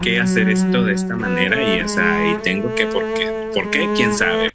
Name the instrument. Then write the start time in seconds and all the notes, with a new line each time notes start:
cello
0.00 F#3
1.22 B3
1.49 A3
1.81 G#3
2.39 A3
3.62 G#3
4.19 A3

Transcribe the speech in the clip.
que hacer esto de esta manera y, o sea, y tengo que, ¿por qué? ¿Por qué? ¿Quién sabe?